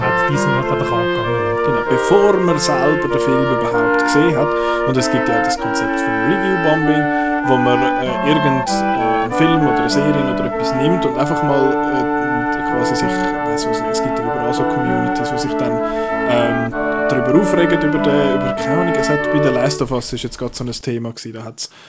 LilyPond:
<<
  \new Staff \with { instrumentName = "flute" } { \time 4/4 \tempo 4 = 97 c''2 d''4 c''4~ | c''4 d''4 ais'4 d''4 | e''8 f''8 g''2 fis''4 | g''4 a''4 g''4 fis''4 |
e''2 fis''2~ | fis''2 e''4 fis''4~ | fis''4 e''2 d''4~ | d''4 e''2 d''4 | }
  \new Staff \with { instrumentName = "oboe" } { \time 4/4 a'8 ais'8 c''4. ais'4. | a'4 ais'4 f'4 ais'4 | a'4 ais'8 a'2~ a'8 | b'4 c''4 b'8 cis''8 d''8 cis''8 |
b'4 a'2.~ | a'1~ | a'4. e'16 a'8. g'8 fis'4 | a'4 b'4 a'2 | }
  \new Staff \with { instrumentName = "clarinet" } { \time 4/4 f'2. g'4 | f'2 d'4 f'4 | dis'4 e'2 d'4~ | d'4 a4 e'4 d'4~ |
d'4 cis'4 d'2~ | d'2~ d'8 cis'8 d'4~ | d'2 cis'4 a4 | d'2 cis'4 fis'4 | }
  \new Staff \with { instrumentName = "bassoon" } { \time 4/4 f8 g8 a8 f8 ais4 dis4 | f4 ais2. | c'4 cis'2 d'4 | b4 fis4 g8 a8 b8 a8 |
g4 a4 d2~ | d8 e8 fis8 d8 a4 d8 e8 | fis8 d8 a4 a,4 d4 | fis4 g4 a4 d4 | }
>>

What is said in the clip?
hat, die sind halt einfach angegangen worden. Genau, bevor man selber den Film überhaupt gesehen hat. Und es gibt ja das Konzept vom Review-Bombing, wo man äh, irgendeinen äh, Film oder eine Serie oder etwas nimmt und einfach mal äh, quasi sich, weiss was, es gibt ja überall so Communities, wo sich dann ähm, darüber aufregen, über, den, über keine Ahnung, es hat bei The Last of Us ist jetzt gerade so ein Thema gewesen, da hat es